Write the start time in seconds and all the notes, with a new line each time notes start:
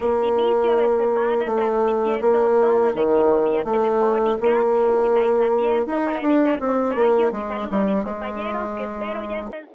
0.00 A#3
1.45 A3
2.21 A#3
2.94 D#3
3.64 A3
4.40 A#3
5.86 D#4
6.21 D4
6.60 C4
6.95 A#3
7.31 G#3
7.70 G3
8.04 G#3